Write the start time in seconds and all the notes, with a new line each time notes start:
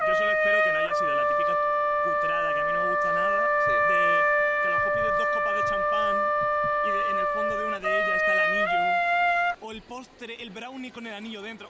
0.00 D#5
0.89 D5
7.83 D#5
8.66 F5